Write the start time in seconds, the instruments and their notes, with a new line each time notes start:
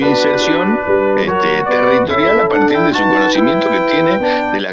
0.00 tuba B3, trombone D4, horn F#4, trumpet B4
0.42 tuba D4
0.85 tuba G3, horn B4
1.25 tuba F#3, trombone F#4, horn A#4, trumpet C#5
1.64 tuba B3, horn B4, trumpet D5
2.09 tuba C#4, trombone E4, horn A4, trumpet E5
2.51 trombone D4, tuba D4, trumpet F#5
2.73 trombone E4, trumpet G5
2.92 tuba D#4, trombone F#4, horn B4, trumpet A5
3.34 tuba E4, trombone E4, trumpet G5
4.19 tuba B3, trombone D4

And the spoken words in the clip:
inserción este, territorial a partir de su conocimiento que tiene de las